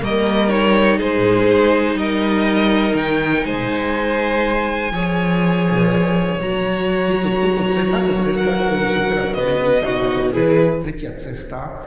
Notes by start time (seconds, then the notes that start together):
0.00 G3 A#3 A#4 D#5
0.48 D#4 C#5
0.97 G#3 G#4 C5
1.94 G3 A#4 D#5
2.94 D#3 G5
3.44 G#3 C5 G#5
4.91 F3 G#4 C#5
6.39 F#3 F#4 A#5
8.35 A#4 F#5
9.33 B3 B4 D#5
9.82 B2 D#4 F#4
10.32 E3 E4 G#4 B4